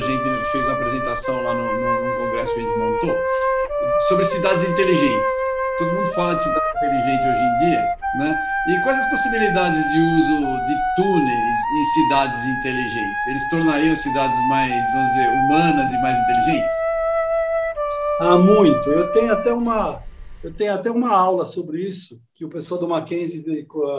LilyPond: \new Staff \with { instrumentName = "flute" } { \time 4/4 \tempo 4 = 98 d''2 c''2 | ais'4 c''4 d''4 c''4~ | c''2 dis''4 f''4~ | f''4 g''2.~ |
g''4 fis''4 gis''4 ais''4 | gis''2. a''4 | g''2 fis''4 e''4~ | e''4 d''2. | }